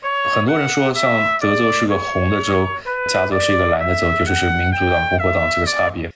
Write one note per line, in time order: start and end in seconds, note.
0.02 0.47 C#5
0.47 0.94 F#5
0.94 1.40 E5
1.40 1.88 D5
1.89 2.83 C#5
2.85 3.31 B4
3.31 3.78 D5
3.79 4.26 E5
4.26 4.72 F#5
4.72 5.19 G5
5.19 5.66 E5
5.66 5.89 D5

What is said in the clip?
很多人说，像德州是个红的州，加州是一个蓝的州，就是是民主党、共和党这个差别。